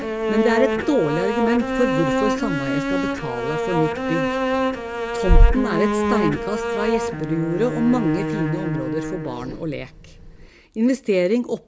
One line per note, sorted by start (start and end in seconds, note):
0.00 0.79 A3
0.81 1.60 A#3
1.60 2.38 C4
2.38 3.17 C#4
3.18 3.96 A#3
3.96 4.74 C4
4.74 5.53 A#3
5.53 6.32 G#3
6.34 7.12 A#3
7.12 9.48 D#3